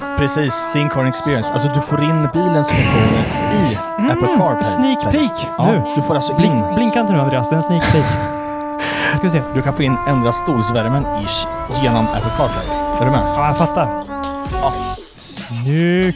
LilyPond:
\new Staff \with { instrumentName = "trombone" } { \time 4/4 \tempo 4 = 128 cis'4 e'2 d'4 | e'4 d'4 cis'4 d'4 | e'4 d'2 e'4 | d'1~ |
d'1~ | d'4 f'2 e'8 d'8 | e'4 d'4 e'4 d'4~ | d'2 cis'4 fis'4 | }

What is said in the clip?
precis. Alltså du får in bilens funktioner i Apple CarPlay. Sneak peek Ja, nu. du får alltså in... Blink, blinka inte nu Andreas, det är en sneak peek. Ska vi se. Du kan få in ändra stolsvärmen ish genom Apple CarPlay. Är du med? Ja, jag fattar. Ja. Snyggt.